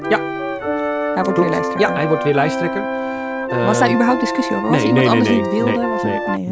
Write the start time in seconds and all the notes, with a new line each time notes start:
0.00 E4 G4 B4 G5
0.36 C#5
0.59 D4 A4 D5 F#5
1.18 C4 F4 A4 D5
1.75 B3 D5 G5
2.32 C4 E4 C5
3.48 F4 A5
4.08 E4
4.63 D4 D5 A#5
5.19 E4 G4 C5
5.81 F4 A5
6.07 D4 D5
6.27 F4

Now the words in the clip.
Ja. Hij wordt Klopt. weer lijsttrekker. Ja, hij wordt weer lijsttrekker. Was daar Eh, überhaupt discussie over? Was er iemand nee, anders nee, die het wilde? Nee, was er, nee, nee, hè?